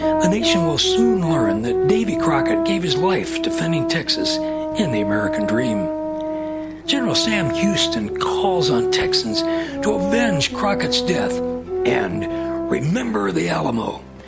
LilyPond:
\new Staff \with { instrumentName = "horn" } { \time 4/4 \tempo 4 = 149 dis'4 e'4 fis'4 e'4 | fis'4 e'2 fis'4 | e'2 dis'2~ | dis'1~ |
dis'4 e'2. | fis'2. e'4 | cis'2 b2~ | b4 fis'4 e'2 | }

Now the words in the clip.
the nation will soon learn that Davy Crockett gave his life defending Texas and the American dream. General Sam Houston calls on Texans to avenge Crockett's death, and Remember the Alamo